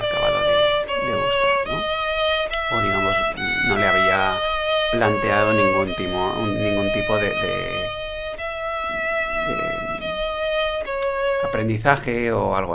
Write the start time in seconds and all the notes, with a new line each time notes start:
0.00 D5
0.87 C#5
1.65 D#5
2.50 E5
3.36 F#5
3.75 E5
4.17 D#5
5.02 C#5
5.87 D#5
8.37 E5
10.00 D#5
10.85 C#5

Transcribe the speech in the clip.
acabado de, de gustar, ¿no? O digamos, no le había planteado ningún, ningún tipo de, de, aprendizaje o algo